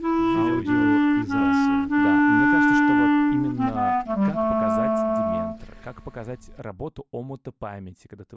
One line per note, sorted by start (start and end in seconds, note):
0.00 0.62 E4
0.62 1.24 D4
1.26 1.87 C#4
1.87 3.55 D4
3.55 3.70 C4
3.72 4.03 B3
4.05 4.15 A3
4.15 4.30 G3
4.33 5.56 A3